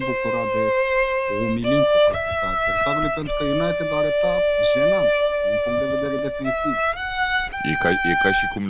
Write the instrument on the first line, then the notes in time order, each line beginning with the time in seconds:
violin
0.00 C5
1.63 D5
2.13 E5
3.26 D5
6.43 E5
6.96 F#5
7.52 G5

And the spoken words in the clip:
bucura de o umilință, practic, a adversarului, pentru că United arăta jenant din punct de vedere defensiv. E ca, e ca și cum